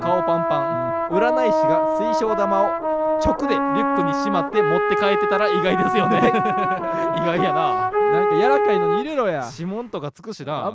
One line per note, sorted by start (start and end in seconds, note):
0.00 1.11 E4
1.11 2.24 D#4
2.26 2.81 E4
2.81 3.38 D#4
3.39 4.52 C#4
4.53 5.66 G#4
5.67 6.79 F#4
6.79 7.35 E4
7.37 7.92 F#4
7.92 9.05 G#4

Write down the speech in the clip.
顔パンパン、うん、占い師が水晶玉を直でリュックにしまって持って帰ってたら意外ですよね。意外やな。なんか柔らかいのに入れろや。指紋とかつくしな。